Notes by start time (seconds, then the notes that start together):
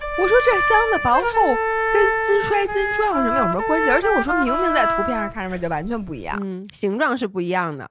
0.00 D5
1.12 C5
1.22 A#4
1.32 A4
2.66 G#4
3.10 E4
3.58 A4
4.02 G4
4.27 F4
4.45 E4